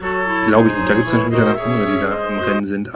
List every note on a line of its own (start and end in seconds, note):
0.00 0.50 F#3
0.00 0.26 F#4
0.00 0.52 A4
0.00 0.53 C#5
0.26 0.52 E4
0.52 0.78 G#3
0.52 1.06 D#4
0.52 1.31 G#4
0.52 1.02 C5
0.78 1.04 F#3
1.02 1.30 E3
1.02 1.31 E4
1.02 1.29 C#5
1.29 1.57 D#3
1.29 1.56 F#4
1.29 1.56 C5
1.29 1.53 D#5
1.53 2.35 G#4
1.53 2.08 C#5
1.53 2.05 E5
1.61 1.84 C#3
1.84 2.10 C#4
2.09 2.60 G#3
2.09 2.60 C5
2.09 2.60 D#5
2.36 2.60 F#4